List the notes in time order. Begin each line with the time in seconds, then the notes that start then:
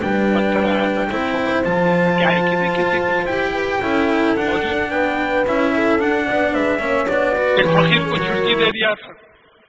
0.00 G3 D4 B4 G5
1.09 C4 E4 C5
1.64 F3 F4 A5
2.72 F4
3.24 E4 G4 G5
3.52 B4
3.81 C#4 E4 A4
4.36 D4 F#5
4.90 B3 B4 G5
5.46 C#4 E4 E5
5.74 A4
5.99 D4 F#5
6.26 B3 D5
6.53 G#3 B4 E5
6.79 A#3 C#4 C#5
7.07 B3 D4 D5
7.35 F#4 B4
7.63 E3 G4 C#5
7.88 C#4 A#4
8.03 G#4
8.17 F#3 F#4 A#4
8.46 E4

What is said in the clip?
پتھر آیا تھا تو ٹھوکر مار دیا تھا۔ کیا ہے کہ کسی کو لگے گا موجود ایک فقیر کو جھٹکی دے دیا تھا۔